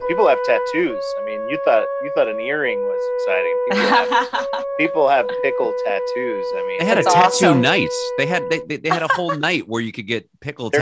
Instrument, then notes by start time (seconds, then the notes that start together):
horn
0.00 B4
0.87 C#5
2.61 B4
4.32 C#5
5.19 B4